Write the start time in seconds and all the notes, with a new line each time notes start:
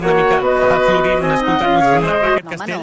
0.00 A#3 F#4 C#5 F#5
0.39 B3 B4 D#5
1.19 C4 D#5 G#5
1.39 D#4 F#5
1.60 C#4 F4 F5
1.79 G#4 C#5
2.02 G#3 C5 D#5
2.21 F#4